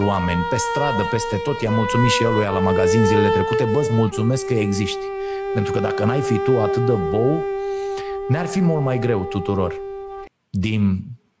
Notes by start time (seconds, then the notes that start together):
0.00 A#4
1.66 B4
2.46 A4
4.10 G4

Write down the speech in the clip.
oameni. Pe stradă, peste tot, i-am mulțumit și el la magazin zilele trecute, bă, îți mulțumesc că existi. Pentru că dacă n-ai fi tu atât de bou, ne-ar fi mult mai greu tuturor. Din,